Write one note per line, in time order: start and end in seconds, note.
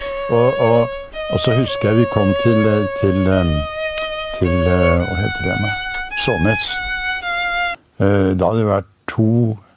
0.00 1.10 C#5
1.13 1.66 D#5
1.66 3.31 C#5
3.31 4.42 D#5
4.44 4.99 C#5
4.99 6.10 F#5
6.10 6.65 G#5
6.67 7.21 F#5
7.21 7.75 F5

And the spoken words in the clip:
Og, og, og, så husker jeg vi kom til, til, til Hva heter det igjen? Skjånes. Eh, da hadde det vært to